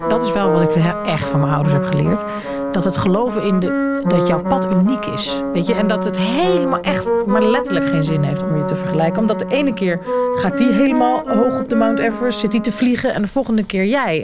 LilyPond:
\new Staff \with { instrumentName = "bassoon" } { \time 4/4 \tempo 4 = 149 e4 dis4 gis4 cis4 | fis4 gis4 cis2 | gis4 cis'4 f4 fis4 | gis4 cis4 fis2 |
f4 fis8 ais8 b4 cis'4 | fis1~ | fis4 b4 cis'4 dis'4 | c'4 cis'4 gis2 | }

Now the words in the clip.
Dat is wel wat ik echt van mijn ouders heb geleerd. Dat het geloven in de. Dat jouw pad uniek is. Weet je? En dat het helemaal echt, maar letterlijk geen zin heeft om je te vergelijken. Omdat de ene keer gaat die helemaal hoog op de Mount Everest, zit die te vliegen. En de volgende keer jij.